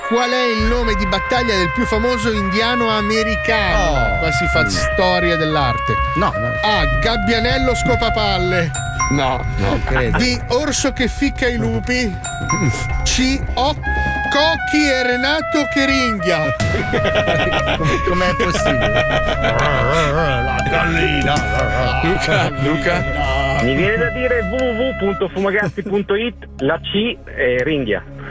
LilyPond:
\new Staff \with { instrumentName = "trumpet" } { \time 4/4 \tempo 4 = 76 cis''4 c''2 cis''4 | dis''4 f''4 dis''4 cis''4 | dis''4 f''2 fis''4~ | fis''1~ |
fis''4. gis''4 fis''4 e''8~ | e''8 dis''8 e''16 fis''16 dis''4 cis''4 dis''8~ | dis''8 e''4 g''4 fis''4.~ | fis''8 e''2.~ e''8 | }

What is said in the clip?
Qual è il nome di battaglia del più famoso indiano americano? Oh. Qua si fa storia dell'arte. No, no. A. Gabbianello scopapalle. no no credo. B. Orso che ficca i lupi. C. O- Cocchi e Renato Cheringhia. Com'è possibile? La gallina. Luca, Luca? Mi viene da dire www.fumagazzi.it, la C è ringhia.